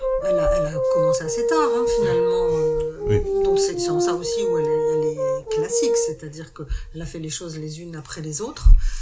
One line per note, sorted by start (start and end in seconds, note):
0.00 0.21 C5
0.21 0.70 D5
0.72 1.22 C5
1.23 2.97 A#4
2.97 3.22 G#4
3.22 3.72 G4
3.72 4.21 F4
4.21 5.16 A#4
5.16 5.41 C5
5.46 5.69 A4
5.69 6.18 A#4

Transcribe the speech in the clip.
elle a, elle a commencé assez tard hein, finalement. Euh, donc c'est en ça aussi où elle est, elle est classique, c'est-à-dire qu'elle a fait les choses les unes après les autres.